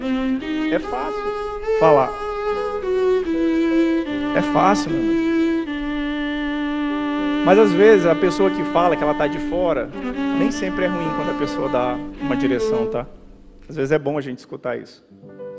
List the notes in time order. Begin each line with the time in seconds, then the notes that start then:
0.00 C4
0.41 D#4
0.83 G#4
1.63 A4
2.03 G#4
2.82 F#4
3.25 E4
4.05 D4
4.88 E4
5.66 D4
9.94 C#4
10.02 B3
10.14 C#4
10.52 D4
12.20 C#4
12.57 A3